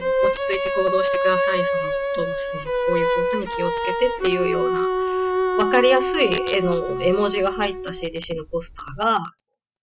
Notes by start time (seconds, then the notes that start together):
0.00 C5
0.36 C#5
2.65 B4
3.45 A#4
4.19 F#4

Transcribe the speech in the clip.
落ち着いて行動してください。その、と、その、こういうことに気をつけてっていうような、わかりやすい絵の、絵文字が入った CDC のポスターが、